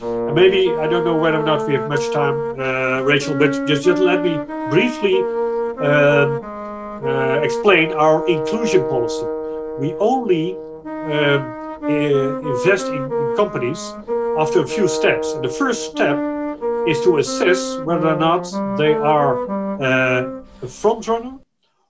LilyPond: \new Staff \with { instrumentName = "bassoon" } { \time 4/4 \tempo 4 = 94 ais,4 ais4 a4 ais4 | c'4 cis'4 d'4 dis'4 | ais4 c'8 ais8 gis4 ais4 | dis1~ |
dis4 dis'4. d'8 c'8 b8 | c'8 ais8 gis4 ais4 dis4~ | dis4 d'4 ais4 c'4 | f4 g8 a8 b8 g8 c'4 | }